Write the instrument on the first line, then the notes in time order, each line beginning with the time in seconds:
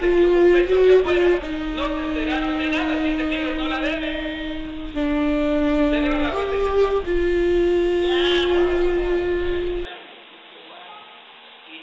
viola
0.00 F4
0.67 F#4
1.05 F4
1.42 D#4
4.93 D4
6.32 G4
7.05 F4